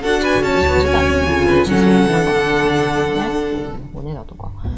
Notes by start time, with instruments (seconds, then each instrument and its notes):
0.00 cello D4, viola F#4, violin A4 F#5
0.22 violin B4 G#5
0.43 cello C#4, violin C#5 A5
0.66 cello B3
0.85 cello C#4, violin G#5
1.26 cello C#3, viola F4
1.46 violin B4
1.65 cello F#3, viola C#4, violin A4 F#5
2.07 cello E3, viola D4
2.29 cello D3